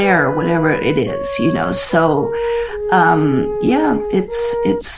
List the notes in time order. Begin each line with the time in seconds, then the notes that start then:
0.00 B4
1.05 C#5
1.89 B4
2.16 A#4
2.68 G#4
4.28 A#4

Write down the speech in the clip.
air or whatever it is. You know, so um, yeah, it's it's